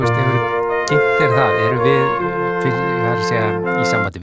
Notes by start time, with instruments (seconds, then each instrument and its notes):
0.00 tuba A#2, trombone F4, horn A#4, trumpet D5
0.40 tuba A#3
0.68 trumpet D#5
0.87 tuba A3, horn C5, trumpet F5
1.30 trumpet D#5
1.74 horn A#4, trumpet C#5
1.80 tuba A#3
2.18 tuba F3, horn A4, trumpet C5
3.63 trombone C4, trumpet F5